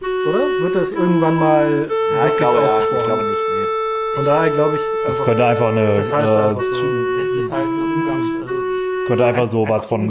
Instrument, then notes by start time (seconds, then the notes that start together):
clarinet
0.01 F#4
0.92 E4
1.86 A4
6.56 F#4
7.51 E4
8.44 F#4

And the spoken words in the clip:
oder? Wird das irgendwann mal Ja, ich wirklich glaube, ja, ausgesprochen? ich glaube nicht, nee. Von daher glaube ich, das einfach, könnte einfach eine, das heißt äh, einfach so. Es ist halt eine Umgangs-, also könnte einfach so Einfach was von.